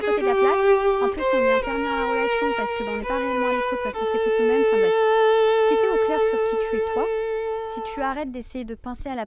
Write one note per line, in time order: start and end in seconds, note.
0.00 0.20 G#4
0.20 1.13 G4
1.18 1.62 C5
1.62 3.01 A#4
3.03 3.93 B4
3.93 8.11 A4